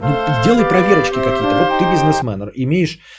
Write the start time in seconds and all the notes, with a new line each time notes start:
0.00 A3 A4 C5 F5
0.54 B3 G4 D5
1.11 C4 C5 E5
1.41 D4 F5
1.67 D#4 G5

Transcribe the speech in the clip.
Ну, сделай проверочки какие-то. Вот ты бизнесмен, имеешь